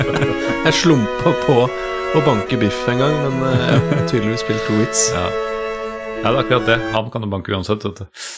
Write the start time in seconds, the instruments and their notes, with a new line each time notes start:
0.00 cello C#4, viola E4, violin G#4 C#5
0.43 violin A#4
0.82 cello B3, viola F#4, violin B4 D#5
1.64 cello A#3, violin C#5 E5
2.46 cello B3, violin B4 D#5
3.29 cello E3, viola G#4, violin E5
4.12 cello A3, viola A4, violin C#5
6.16 viola E4
6.56 violin F#5
6.79 violin G5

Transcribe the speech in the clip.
Jeg slumpa på å banke biff en gang, men eh, jeg har tydeligvis spilt Wits. Ja. Ja, det er akkurat det. Han kan du banke uansett, vet du.